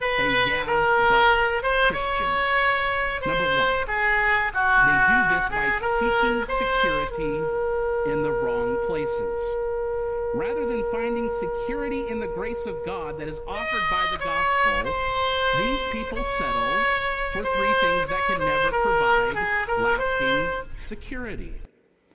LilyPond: \new Staff \with { instrumentName = "oboe" } { \time 4/4 \tempo 4 = 93 b'4 ais'4. c''8 cis''4~ | cis''4 c''4 gis'4 fis'4~ | fis'8 gis'8 ais'4 c''4 ais'4~ | ais'1~ |
ais'1~ | ais'4 dis''4 cis''4 c''4~ | c''4 cis''2 c''4 | cis''8 c''8 ais'4 gis'8 ais'8 c''4 | }